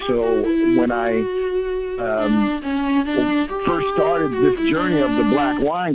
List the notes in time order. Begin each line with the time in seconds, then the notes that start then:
0.00 G4
0.22 F#4
0.44 E4
0.87 F#4
2.17 D4
2.62 C#4
3.05 D4
3.49 G4
4.32 F#4
4.57 E4
4.75 D4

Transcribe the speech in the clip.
So when I um, first started this journey of the black wine